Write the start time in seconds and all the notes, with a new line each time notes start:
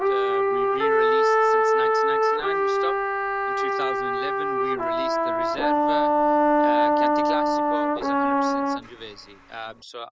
0.00 G4
0.79 A4
2.42 G4
4.78 E4
5.60 D4
8.01 C#4